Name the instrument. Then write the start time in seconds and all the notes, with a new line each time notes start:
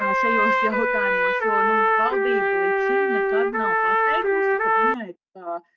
trumpet
0.00 C5
0.71 B4
1.41 A4
2.12 G4
3.53 A4
4.24 G4
4.59 A4